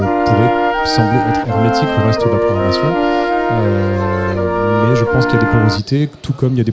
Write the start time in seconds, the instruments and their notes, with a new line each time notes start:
0.00 bassoon D4, clarinet F4, oboe A#4, flute F5
0.72 clarinet D#4, bassoon D#4, flute G5
1.09 clarinet D4
1.47 bassoon A3, clarinet C4, oboe C5, flute F5
1.84 flute D#5
2.15 bassoon A#3, clarinet F4, oboe A#4, flute D5
2.54 bassoon C4, flute D#5
2.89 bassoon D4, flute F5
3.28 bassoon D#4
3.63 bassoon F4, flute C5
3.99 oboe A4
4.34 bassoon A#3, oboe A#4, flute D5
5.05 clarinet D4, oboe F4, flute A#4
5.44 bassoon G#3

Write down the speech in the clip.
pourraient sembler être hermétiques au reste de la programmation. Euh, mais je pense qu'il y a des porosités, tout comme il y a des